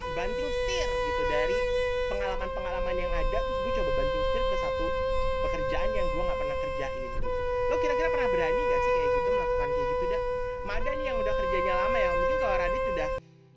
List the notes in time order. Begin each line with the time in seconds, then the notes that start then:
0.01 B4
2.39 C5
7.22 B4
10.80 C5